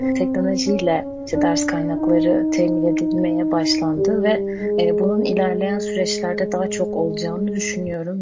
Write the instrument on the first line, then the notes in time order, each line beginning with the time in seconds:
tuba
0.00 C4
0.65 C#4
1.33 D4
1.96 D#4
3.96 G3
4.58 G#3